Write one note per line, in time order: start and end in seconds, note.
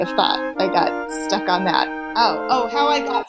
0.00 0.53 C4
0.00 0.55 D#4
0.00 0.53 C5
0.00 0.54 G#5
0.53 1.07 D4
0.53 1.05 F4
0.53 2.15 A#4
0.53 1.08 F5
1.05 2.67 D#4
1.05 2.15 D#4
1.05 2.16 G5
2.16 2.69 A3
2.16 2.71 C5
2.16 3.23 F5
2.69 3.23 A#3
2.69 3.23 C#4
2.69 2.98 A#4
3.01 3.23 G#4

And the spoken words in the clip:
of thought. I got stuck on that. Oh, oh, how I got